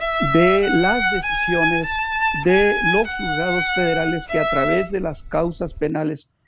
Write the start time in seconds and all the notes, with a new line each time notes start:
0.00 E5
0.62 F#5
1.22 G#5
1.83 A5
2.47 G#5
3.04 F#5
4.29 E5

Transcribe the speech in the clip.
de las decisiones de los juzgados federales que a través de las causas penales